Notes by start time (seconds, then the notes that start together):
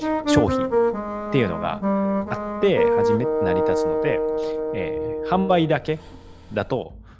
0.00 D#4
0.24 D4
0.46 C4
0.70 A#3
0.92 G#3
1.80 G3
2.25 G#3
2.75 A#3
3.19 D#3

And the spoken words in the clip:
商品っていうのがあって初めて成り立つので、えー販売だけだと、